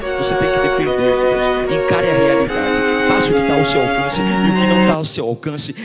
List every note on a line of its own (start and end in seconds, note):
0.00 0.82 A#3
0.00 2.05 F#4
0.00 0.82 C#5
0.00 0.85 F#5
0.85 1.64 B3
0.85 1.65 B4
0.85 1.67 D#5
1.64 2.46 A#3
1.64 2.47 A#4
1.64 2.48 C#5
2.05 2.46 E4
2.47 3.29 C4
2.47 3.31 D#4
2.47 4.10 G#4
2.47 3.30 F#5
3.30 4.12 C#4
3.30 4.54 C#4
3.30 4.14 F5
4.10 4.94 F#3
4.10 4.51 A#4
4.10 4.94 A#5
4.54 4.94 D#4
4.54 4.94 C5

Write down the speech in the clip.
Você tem que depender de Deus. Encare a realidade. Faça o que está ao seu alcance e o que não está ao seu alcance,